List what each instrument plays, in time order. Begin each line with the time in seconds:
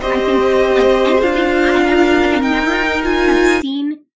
0.00 cello C4, viola G4, violin C5 D#5
1.20 cello D4, viola F4, violin F5
1.81 violin A#4
2.42 cello D#4, viola D#4, violin G5
3.02 viola F4, violin G#5